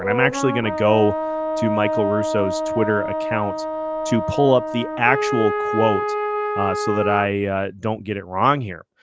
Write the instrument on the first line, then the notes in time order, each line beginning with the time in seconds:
trombone
0.00 B3
0.30 C#4
0.64 D#4
5.05 G#4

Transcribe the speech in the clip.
And I'm actually going to go to Michael Russo's Twitter account to pull up the actual quote uh, so that I uh, don't get it wrong here.